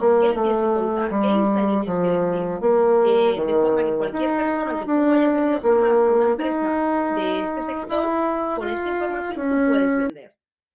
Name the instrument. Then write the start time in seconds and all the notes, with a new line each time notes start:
bassoon
0.00 A#3
0.34 A3
1.10 G3
1.85 F3
2.60 A#3
3.35 D#3
4.12 D#4
4.86 D4
5.62 A#3
6.36 D#4
7.88 E4
8.60 F4
9.35 C#4